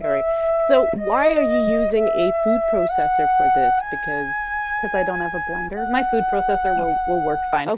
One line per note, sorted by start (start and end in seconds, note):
0.00 0.95 E5
0.97 1.92 D#5
1.94 2.88 E5
2.88 3.80 F#5
3.80 5.70 G#5
5.74 7.61 F#5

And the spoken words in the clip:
puree. So why are you using a food processor for this? Because Because I don't have a blender. My food processor will, will work fine Okay.